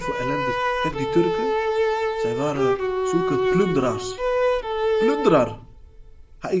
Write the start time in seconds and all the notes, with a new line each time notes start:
0.00 B4
0.93 A4
2.56 G4
2.79 F#4
4.17 B4
4.62 A4